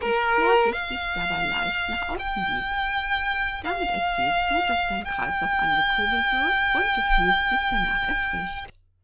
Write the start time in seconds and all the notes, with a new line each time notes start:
0.01 A#4
0.72 F5
2.19 G5
3.63 F5
5.04 G5